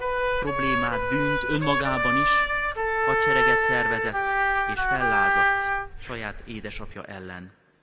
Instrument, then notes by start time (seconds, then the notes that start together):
oboe
0.00 B4
0.45 C#5
0.91 B4
1.60 C#5
1.83 D5
2.75 A4
4.12 G4
4.76 F#4
4.99 G4